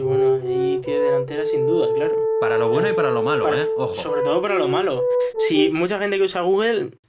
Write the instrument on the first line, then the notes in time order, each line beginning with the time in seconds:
horn
0.00 G4
0.40 F#4
0.84 B4
1.28 A4
4.05 B4
4.45 F#4
4.90 B4
5.34 A4
5.53 G4